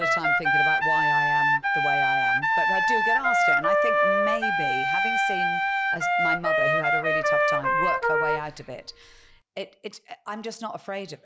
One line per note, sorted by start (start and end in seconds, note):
0.00 0.20 E5
0.23 0.43 F5
0.44 0.81 G5
0.81 1.61 A5
1.62 2.41 G5
2.41 3.21 A5
3.23 3.62 F5
3.62 4.41 D5
4.41 5.99 G5
5.99 6.39 F5
6.43 6.83 D#5
6.83 7.03 F5
7.03 7.22 D#5
7.22 7.62 D5
7.63 8.02 C5
8.02 8.42 A#4